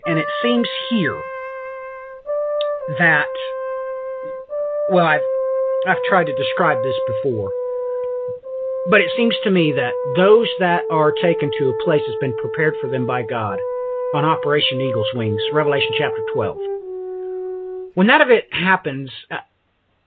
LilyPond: \new Staff \with { instrumentName = "horn" } { \time 4/4 \tempo 4 = 107 d''4 c''2. | d''4 c''2. | d''4 c''4. b'8 c''4~ | c''4 b'2 c''4~ |
c''4 b'2 a'4~ | a'1 | b'2 c''4 a'4~ | a'4. g'8 fis'2 | }